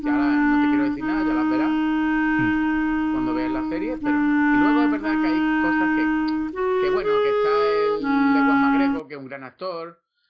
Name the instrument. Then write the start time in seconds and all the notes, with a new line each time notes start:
clarinet
0.00 D4
0.97 D#4
4.00 D4
5.00 D#4
6.53 F#4
7.00 G#4
7.99 C#4